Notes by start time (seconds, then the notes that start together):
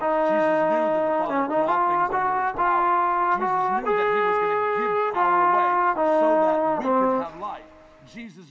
0.00 D#4
1.28 C#4
1.49 D#4
1.67 F4
2.11 F#4
2.57 F4
3.40 F#4
3.85 G#4
5.14 F4
5.96 D#4
6.83 C4